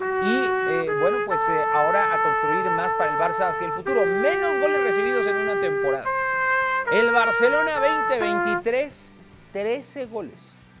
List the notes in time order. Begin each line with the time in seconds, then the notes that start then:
0.00 F#4
0.87 G#4
1.29 A4
3.85 G4
6.05 C5
6.86 A#4
7.75 A4
8.21 F4